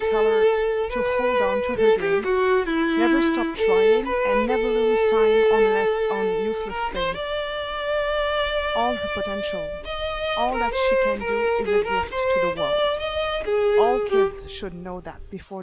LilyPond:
\new Staff \with { instrumentName = "violin" } { \time 4/4 \tempo 4 = 134 a'2 b'2 | a'8 g'8 fis'4 e'2 | a'4 b'4 a'2~ | a'2. ais'8 c''8 |
d''1~ | d''2 dis''4. ais'8 | c''4 ais'4 gis'8 ais'8 c''4 | d''4 dis''4 gis'4. g'8 | }